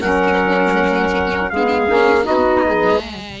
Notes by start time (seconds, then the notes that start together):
0.00 F#3 C#4 A#4 F#5
1.49 G#3 B3 G#4 F5
1.88 A#3 C#4
2.22 B3 D#4 F#4 D#5
2.66 G#4